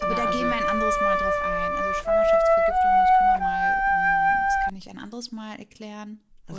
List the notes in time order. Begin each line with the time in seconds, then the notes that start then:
0.00 D5
2.04 E5
2.70 F#5
3.39 G5